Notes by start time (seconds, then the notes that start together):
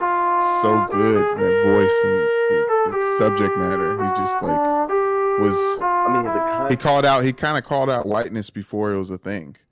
0.00 F4
0.91 G4
1.14 G#4
1.37 A#4
2.68 A4
2.92 G4
3.98 F#4
4.45 D4
4.88 G4
5.80 F4
6.24 E4